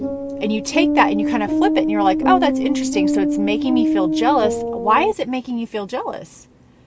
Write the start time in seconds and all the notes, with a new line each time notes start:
0.00 C#4
0.73 D4
1.47 D#4
2.21 C4
2.92 D4
3.64 D#4
4.40 A#3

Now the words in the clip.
And you take that and you kind of flip it and you're like, oh, that's interesting. So it's making me feel jealous. Why is it making you feel jealous?